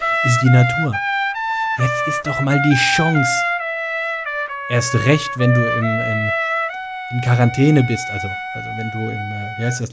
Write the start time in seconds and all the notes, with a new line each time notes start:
0.00 E5
0.44 F5
0.92 G5
1.34 A5
1.78 D5
2.24 E5
2.49 F5
2.70 G5
3.14 F5
3.59 E5
4.25 D5
4.48 C#5
5.39 D5
5.81 E5
6.69 F#5